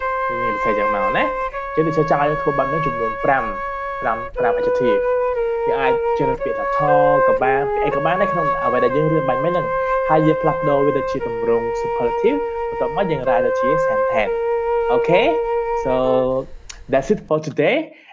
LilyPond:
\new Staff \with { instrumentName = "flute" } { \time 4/4 \tempo 4 = 118 c''2. cis''4~ | cis''1~ | cis''8 b'2 ais'4.~ | ais'8 cis''4 c''4 gis'4 cis''8~ |
cis''4. c''2~ c''8~ | c''2 ais'2~ | ais'2 c''2 | ais'2.~ ais'8 a'8 | }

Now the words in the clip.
និយាយយ៉ាងមកណា ចឹងដូចចង់ឲ្យធ្វើបែបនេះចំនួន5 5 5 adjective យើងអាចជ្រើសពាក្យថា tall ក៏បានពាក្យអីក៏បានដែរក្នុងអ្វីដែលយើងរៀនបាញ់មិញហ្នឹង ហើយយើងផ្លាស់ប្ដូរវាទៅជាទម្រង់ superlative បន្ទាប់មកយើងរ៉ាយទៅជា sentence okay so that's it for today